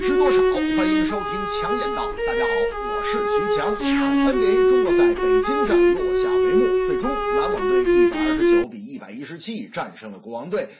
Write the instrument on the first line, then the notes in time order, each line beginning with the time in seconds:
viola
0.00 F#4
0.54 D#4
1.08 G#4
2.17 A#4
2.71 G#4
3.80 C#4
4.32 F#4
4.87 F4
5.17 F#4
5.43 G#4
5.70 F4
5.96 F#4
7.02 G#4
7.58 F#4
7.85 F4
8.13 D#4
8.39 F4